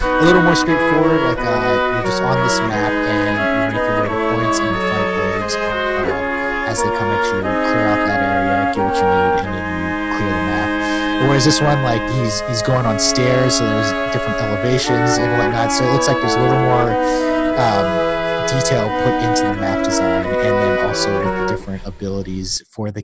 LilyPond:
<<
  \new Staff \with { instrumentName = "flute" } { \time 4/4 \tempo 4 = 89 b'4. cis''8 dis''4 cis''4 | b'4 e''8 dis''8 cis''4 dis''4~ | dis''4 cis''2 dis''4 | f''4 g''4 gis''2~ |
gis''2 dis''4 e''4~ | e''2 fis''8 gis''4. | fis''4. e''2~ e''8 | fis''4 e''4 dis''4 cis''4 | }
  \new Staff \with { instrumentName = "oboe" } { \time 4/4 fis'4 gis'8 ais'8 b'4 ais'4 | gis'2 cis''2 | c''4 gis'4 ais'4 gis'4~ | gis'4 ais'4 c''2~ |
c''2. cis''4~ | cis''2 a'8 b'8 cis''4~ | cis''4 b'2.~ | b'4. ais'8 b'4. ais'8 | }
  \new Staff \with { instrumentName = "cello" } { \time 4/4 dis'4 e'4 fis'4. e'8 | dis'4 cis'8 dis'8 e'4 a'4 | gis'8 fis'8 f'2 dis'4 | cis'2 dis'2~ |
dis'2 gis'2~ | gis'2 fis'4 e'4~ | e'4 dis'4 gis'2 | dis'4 e'4 fis'4 g'8 fis'8 | }
  \new Staff \with { instrumentName = "bassoon" } { \time 4/4 b4 e4 b,4 fis4 | gis4 cis'8 b8 a8 gis8 fis4 | gis4 cis4 ais4 c'4 | cis'4 ais4 gis2~ |
gis2. cis'4~ | cis'2 d'4 cis'8 b8 | a4 b4 e2 | b4 cis'4 b4 e8 fis8 | }
>>